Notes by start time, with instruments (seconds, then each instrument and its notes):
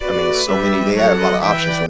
0.00 cello B3, viola F#4, violin B4 D5
0.26 cello A3
0.45 cello G3, viola G4, violin E5
0.93 cello F#3, viola A4, violin C#5 F#5
1.18 violin D#5
1.41 cello E3, viola B4, violin E5 G5
1.66 violin D5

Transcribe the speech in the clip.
I mean, so many they had a lot of options when